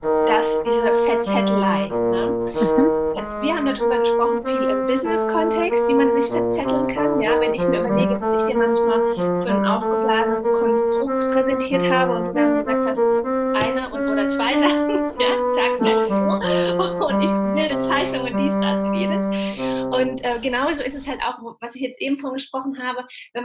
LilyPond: \new Staff \with { instrumentName = "bassoon" } { \time 4/4 \tempo 4 = 95 dis4 ais4 g4 ais,4 | dis4 gis4 ais4 c'4 | a4 ais4 ais,8 c8 d8 dis8 | f8 g8 a8 ais4 f8 g8 a8~ |
a8 ais4 c'4 f4 d'8 | c'8 ais8 c'4 cis'4 d'4 | b4 a8 g8 f4 g4 | c4 g2 c4 | }